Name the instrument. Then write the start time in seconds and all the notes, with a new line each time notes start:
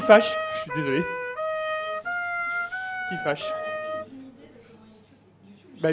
trumpet
0.00 D#5
0.69 B4
1.35 D#5
2.04 F5
2.70 F#5
3.40 D#5